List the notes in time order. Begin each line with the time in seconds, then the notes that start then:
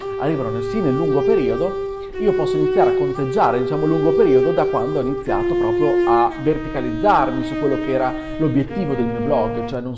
0.00 G4
2.13 F#4
3.14 G4
5.26 F4
6.29 D#4
8.69 A#3